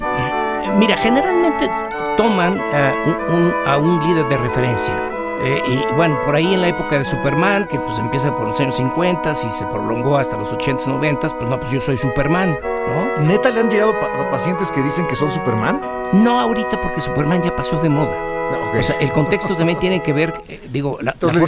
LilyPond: <<
  \new Staff \with { instrumentName = "trumpet" } { \time 4/4 \tempo 4 = 94 d''4 e''2 fis''4 | e''4 d''4 cis''4 b'4 | e''2 fis''4 gis''4 | fis''1~ |
fis''2~ fis''8. dis''4 e''16~ | e''8. dis''2 cis''4~ cis''16~ | cis''8. dis''2.~ dis''16 | e''1 | }
  \new Staff \with { instrumentName = "flute" } { \time 4/4 fis'4 b'8 g'8 a'4. b'8 | cis''4 b'4 a'8. gis'16 fis'4 | b'4 cis''4 b'2~ | b'1~ |
b'2.~ b'8. cis''16~ | cis''8. b'2. ais'16~ | ais'8. b'2.~ b'16~ | b'1 | }
  \new Staff \with { instrumentName = "saxophone" } { \time 4/4 d'2 cis'4 d'4 | e'2. dis'4 | e'4 a'4 dis'4 e'4 | dis'1~ |
dis'2~ dis'8. gis'4 fis'16~ | fis'4.~ fis'16 gis'2 fis'16~ | fis'1 | gis'1 | }
  \new Staff \with { instrumentName = "bassoon" } { \time 4/4 b8 a8 g8 e8 a4 d4 | a4 gis4 a2 | gis4 a8 b8 a8 gis8 fis8 e8 | b1~ |
b2.~ b8. ais16~ | ais8. b8 ais8 gis8 fis8 e4 fis16~ | fis8. b,4 b2~ b16 | e1 | }
>>